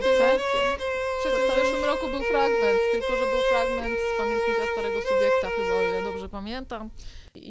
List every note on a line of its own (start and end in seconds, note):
0.00 0.37 C5
0.37 0.78 C#5
0.78 2.19 C5
2.19 3.00 A#4
3.00 3.81 C5
3.83 5.04 A#4
5.04 5.43 C5
5.43 6.24 A#4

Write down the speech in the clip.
o tej lalce. No, przecież To- to w zeszłym już- roku był fragment, tylko że był fragment z pamiętnika Starego Subiekta, chyba o ile dobrze pamiętam. I,